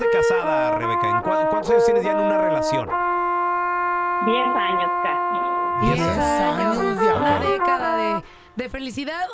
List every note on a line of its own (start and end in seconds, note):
0.00 0.41 A#4
0.42 0.81 D#4
0.81 1.23 F4
1.23 1.64 D#4
1.65 2.03 A#3
2.03 2.85 D#4
2.90 5.97 F4
5.97 6.16 E4
6.16 6.56 D4
6.56 6.76 E4
6.78 6.97 G4
6.97 7.18 A4
7.18 7.39 D4
7.43 7.59 G4
7.59 7.80 F4
7.80 8.22 E4